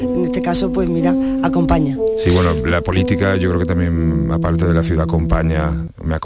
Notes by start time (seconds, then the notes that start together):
0.00 B3
0.97 C4
1.96 A3
2.95 B3
3.93 E3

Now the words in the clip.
En este caso, pues mira, acompaña. Sí, bueno, la política yo creo que también, aparte de la ciudad, acompaña, me ha,